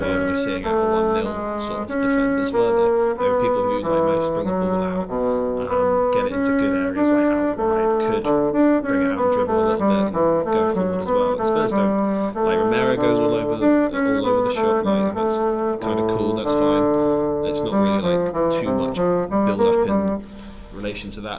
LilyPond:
\new Staff \with { instrumentName = "bassoon" } { \time 4/4 \tempo 4 = 95 cis'4 a4 gis4 cis'4 | ais4 b4 e4 fis4 | b,4 b4 cis'4 d'4 | a4 d8 d'8 cis'8 b8 a8 g8 |
e8 a8 fis8 b8 a8 g4 a8~ | a8 d4 d'8 cis'8 b8 a8 g8 | a4 a,4 d2 | g8 f8 e8 c8 f8 g8 ais8 g8 | }